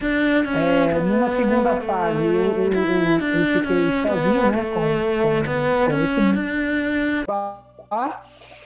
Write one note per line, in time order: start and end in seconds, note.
0.00 0.44 D4
0.44 0.90 C#4
0.91 1.81 B3
1.81 2.71 A3
2.74 3.19 E4
3.19 3.64 D4
3.64 4.07 C#4
4.07 4.53 B3
4.53 5.44 A3
5.45 5.90 B3
5.90 6.34 C#4
6.34 7.25 D4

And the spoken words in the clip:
É, numa segunda fase, eu, eu, eu, eu, fiquei sozinho né, com, com, com esse bar.